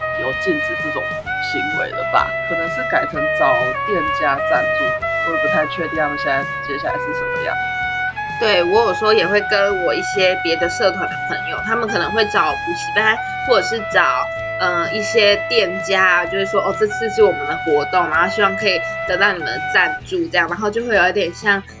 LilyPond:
\new Staff \with { instrumentName = "trumpet" } { \time 4/4 \tempo 4 = 96 dis''2 fis''4 e''4~ | e''4 dis''4 cis''4 dis''4 | e''8 dis''8 cis''2 b'4 | fis''4 gis''2 fis''4~ |
fis''2. gis''4~ | gis''4 fis''4 e''2~ | e''2. fis''4~ | fis''4 e''2 fis''4 | }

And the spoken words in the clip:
有禁止这种行为了吧？可能是改成找店家赞助，我也不太确定他们现在接下来是什么样。对我有时候也会跟我一些别的社团的朋友，他们可能会找补习班，或者是找嗯一些店家，就是说哦这次是我们的活动，然后希望可以得到你们的赞助，这样，然后就会有一点像